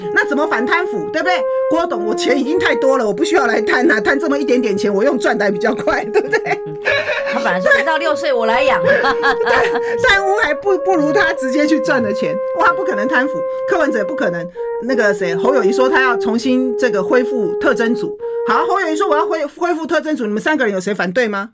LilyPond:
\new Staff \with { instrumentName = "horn" } { \time 4/4 \tempo 4 = 99 gis'2 c''4 f'4 | ais'4 gis'2.~ | gis'2.~ gis'8. cis''16~ | cis''4.~ cis''16 c''4 ais'4~ ais'16~ |
ais'8. dis''8 cis''16 c''16 cis''4 c''4~ c''16~ | c''1 | ais'8 gis'8 g'2 gis'4~ | gis'2 ais'4 gis'4 | }